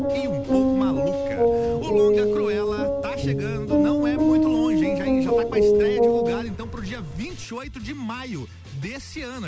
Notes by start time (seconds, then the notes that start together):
0.00 C#4
0.48 C4
0.94 C#4
1.37 A#3
1.87 G#3
2.77 C#4
3.22 C#3
3.69 D4
4.16 D#4
4.82 C#4
5.04 C4
5.28 A#3
5.53 G#3
5.96 A#3